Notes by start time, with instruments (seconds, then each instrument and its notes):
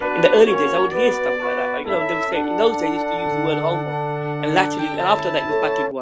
0.00 tuba B3, trombone D4, horn F#4, trumpet B4
0.45 tuba A#3, trombone C#4, trumpet C#5
0.89 trombone B3, tuba B3, trumpet D5
1.40 trombone F#4, horn B4
1.85 tuba C#4, trombone E4, horn A4, trumpet E5
2.31 trombone D4, tuba D4, trumpet F#5
3.25 tuba D3
4.51 tuba D4
4.77 trumpet G5
4.97 tuba C#4, trombone E4, trumpet A5
5.47 tuba A3, horn C#5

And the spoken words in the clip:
in the early days, I would hear stuff like that. You know, they would say, in those days, they used to use the word homo. And latterly, and after that, it was Batty Boy